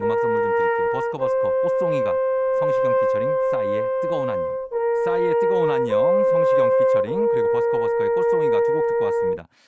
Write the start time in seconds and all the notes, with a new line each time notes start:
0.00 A#4
1.18 C5
4.71 A#4
5.88 C5
7.07 A#4